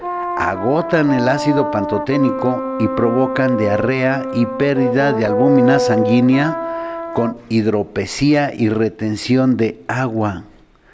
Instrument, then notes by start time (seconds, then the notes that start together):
trombone
0.00 F4
0.53 E4
1.04 D4
2.08 C4
4.71 B3
4.97 A3
5.25 B3
6.31 E4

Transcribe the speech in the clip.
agotan el ácido pantoténico y provocan diarrea y pérdida de albúmina sanguínea con hidropesía y retención de agua.